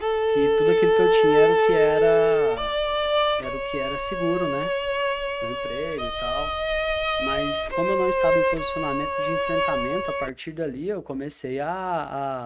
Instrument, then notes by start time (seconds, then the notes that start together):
violin
0.00 A4
2.56 D5
3.43 C#5
5.98 D#5
7.70 C5
8.56 C#5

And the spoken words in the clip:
que tudo aquilo que eu tinha era o que era era o que era seguro, né? Meu emprego e tal. Mas como eu não estava em posicionamento de enfrentamento, a partir dali eu comecei a,